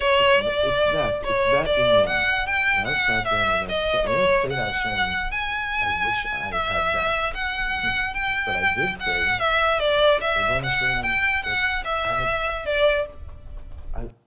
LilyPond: \new Staff \with { instrumentName = "violin" } { \time 4/4 \tempo 4 = 147 cis''4 d''2 cis''4 | d''4 fis''4 g''4 fis''4 | e''4 dis''4 cis''4 fis''4~ | fis''4 gis''2. |
e''2 fis''2 | g''2 fis''4 e''4 | d''4 e''4 fis''4 g''4 | fis''4 e''2 d''4 | }